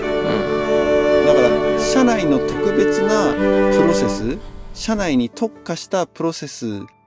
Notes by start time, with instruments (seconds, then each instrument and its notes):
0.00 bassoon D3, cello A3, violin F#4 D5
2.53 cello D4, violin A4
3.36 bassoon G3, violin G4 B4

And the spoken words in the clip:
うん。だから、社内の特別なプロセス、社内に特化したプロセス